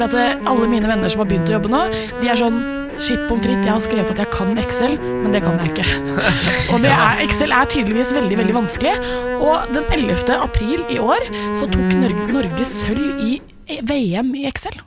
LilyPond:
\new Staff \with { instrumentName = "cello" } { \time 4/4 \tempo 4 = 144 cis'4 gis4 a4 e4 | a4 b4 cis'4 d'4 | g4 a4 ais4 b4 | b,4 e8 dis8 cis4 cis'8 b8 |
ais4 gis4 ais4 b4 | fis8 ais8 b2 ais4 | b4 ais2 gis4 | fis4 gis8 ais8 c'8 gis8 cis'4 | }